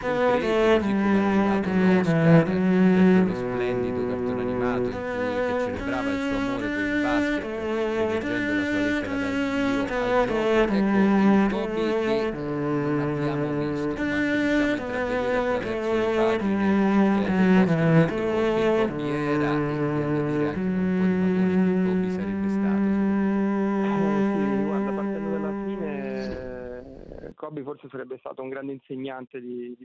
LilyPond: \new Staff \with { instrumentName = "cello" } { \time 4/4 \tempo 4 = 73 b8 a8 g4 fis8 e8 fis4 | b,2 b4 cis'4 | d'4 a4 d'4 cis'4 | b8 a8 g4 a4 d4~ |
d4 d'4 b4 a4 | g4 fis8 e8 a4 d4~ | d4 fis2 g4~ | g1 | }